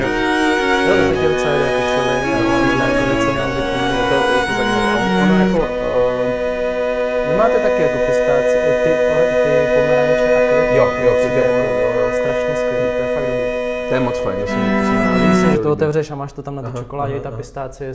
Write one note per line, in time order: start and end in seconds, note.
0.00 0.58 D#4
0.00 2.23 F#4
0.00 1.11 A#4
0.00 1.13 F#5
0.59 1.14 C#4
1.14 2.22 B3
1.14 2.22 D#5
1.14 3.37 G#5
2.22 3.34 C#4
2.22 2.80 E4
2.22 3.89 C#5
2.80 3.07 D#4
3.07 3.35 E4
3.37 4.48 A#3
3.37 4.46 C#4
3.37 5.59 F#5
3.90 4.45 B4
4.45 5.00 G#3
4.45 14.46 F#4
4.45 5.56 A#4
5.00 5.56 F#3
5.57 14.46 B3
5.57 15.56 B4
5.57 14.46 D#5
14.46 15.02 G3
14.46 15.56 B3
14.46 15.56 E5
15.02 15.56 F#3